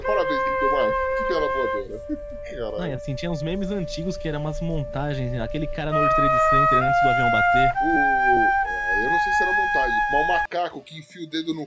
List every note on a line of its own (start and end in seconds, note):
0.03 1.82 C5
1.82 5.90 D5
5.90 6.81 D#5
6.81 7.71 F5
7.74 8.64 G5
8.64 10.45 G#5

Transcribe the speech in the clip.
Parabéns, Lindomar. Que bela voadora. Caralho. Ah, assim, tinha uns memes antigos que eram umas montagens. né? Aquele cara no World Trade Center antes do avião bater. O. ah, Eu não sei se era montagem, mas o macaco que enfia o dedo no